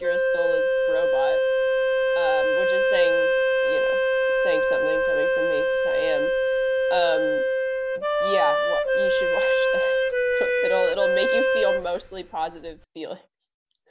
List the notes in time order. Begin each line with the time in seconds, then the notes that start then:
0.00 C5
8.01 D5
8.85 C5
10.11 B4
10.96 C5